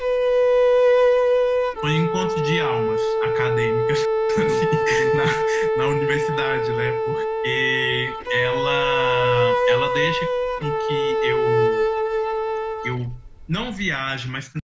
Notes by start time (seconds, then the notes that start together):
0.00 B4
1.74 A4
8.25 B4
10.61 A4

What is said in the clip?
Foi um encontro de almas acadêmicas assim, na, na universidade, né? Porque ela, ela deixa com que eu, eu não viaje, mas